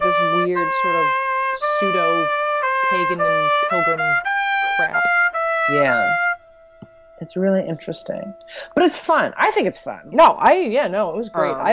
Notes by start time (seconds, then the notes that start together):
0.00 D5
0.55 C5
1.60 D5
2.62 C5
3.18 D5
3.69 E5
3.97 F5
4.24 G5
4.92 F5
5.33 E5
5.86 F5
6.38 E5